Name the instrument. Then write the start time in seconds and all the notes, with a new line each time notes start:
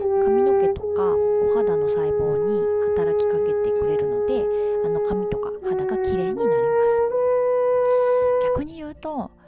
horn
0.00 G4
0.79 G#4
5.61 F#4
6.36 A#4
7.10 B4